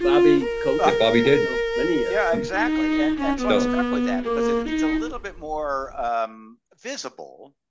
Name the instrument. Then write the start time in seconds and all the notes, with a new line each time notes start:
viola
0.00 F4
0.41 A#4
2.53 D#4
3.17 C#4
3.38 B3
4.25 A#3
4.65 D#4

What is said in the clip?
Bobby coached Yeah, Bobby did. for many years. Yeah, exactly, and and so, I'm struck with that because it, it's a little bit more um, visible.